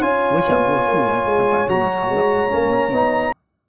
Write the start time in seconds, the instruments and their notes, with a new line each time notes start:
0.00 tuba C#4, trombone F4, horn C#5, trumpet G#5
0.47 tuba B3
0.87 tuba A#3
1.25 tuba G#3
1.67 tuba F#3, trombone F#4, trumpet A#5
2.09 tuba G#3
2.49 tuba A#3, trombone C#4
2.91 tuba B3, trombone D#4